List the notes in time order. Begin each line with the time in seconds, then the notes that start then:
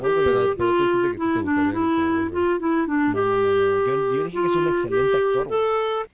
0.00 G4
0.56 F4
1.16 E4
1.43 D4
1.72 E4
2.31 F4
2.59 E4
2.87 D4
3.14 G4
4.33 F4
4.88 G4
5.48 A4